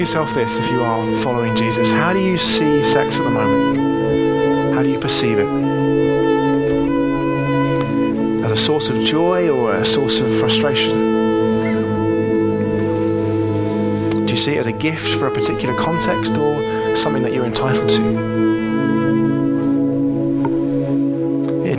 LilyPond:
\new Staff \with { instrumentName = "violin" } { \time 4/4 \tempo 4 = 96 ais'2 b'2 | a'4 b'4 a'2 | gis'4 a'2 b'4~ | b'4 a'2.~ |
a'1~ | a'1 | gis'4 b'4 a'2 | gis'4 e'2. | }